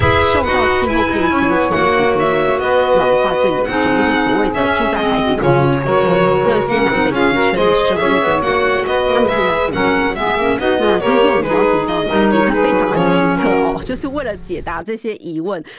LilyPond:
<<
  \new Staff \with { instrumentName = "violin" } { \time 4/4 \tempo 4 = 139 e''4 fis''4 gis''2 | fis''4 e''4 dis''2~ | dis''8 fis''2 e''4 dis''8~ | dis''8 cis''2. fis''8~ |
fis''8 f''4 dis''4 e''4 fis''8~ | fis''8 dis''4 e''4 fis''4 e''8~ | e''8 dis''4 cis''4 b'4 dis''8~ | dis''8 cis''8 b'4 cis''4 ais'4 | }
  \new Staff \with { instrumentName = "saxophone" } { \time 4/4 b'2. cis''4~ | cis''2 b'2~ | b'8 gis'2.~ gis'8 | fis'8 f'4 ais'2~ ais'8~ |
ais'8 gis'8 ais'8 c''4 cis''4.~ | cis''8 b'2 ais'4 gis'8~ | gis'8 fis'8 gis'8 ais'4 dis'4. | ais'4 gis'2 fis'4 | }
  \new Staff \with { instrumentName = "clarinet" } { \time 4/4 gis'4 fis'4 e'2 | fis'1~ | fis'8 dis'2 cis'4 c'8~ | c'8 cis'4 fis'2 cis'8 |
dis'8 f'8 fis'8 gis'2 fis'8~ | fis'4. gis'4 cis'4 b8 | cis'8 dis'8 f'8 g'4 gis'4. | dis'2 cis'2 | }
  \new Staff \with { instrumentName = "double bass" } { \time 4/4 e'4 dis'4 e'8 dis'8 cis'8 b8 | ais2 b2~ | b8 c'2 cis'4 gis8~ | gis8 cis4 fis8 f8 fis8 gis8 ais8 |
c'8 cis'4 gis4 cis'8 b8 ais8~ | ais8 b8 ais8 gis4 fis4 gis8 | ais8 b4 ais4 gis4. | g4 gis8 fis8 f4 fis4 | }
>>